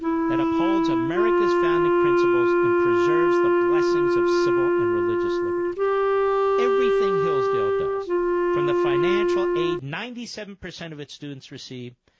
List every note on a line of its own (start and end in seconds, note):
0.00 1.12 E4
1.12 5.74 F4
5.75 8.06 G4
8.06 9.79 F4